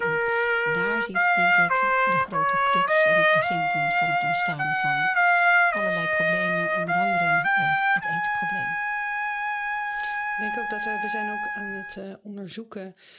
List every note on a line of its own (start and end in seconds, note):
0.00 1.10 A#4
1.14 1.69 F5
1.69 2.26 C5
2.32 2.87 C#5
2.87 3.41 D#5
3.41 4.56 F5
4.57 5.15 F#5
5.15 5.71 F5
5.71 6.86 D#5
6.87 7.43 F5
7.43 8.01 G5
8.01 12.01 G#5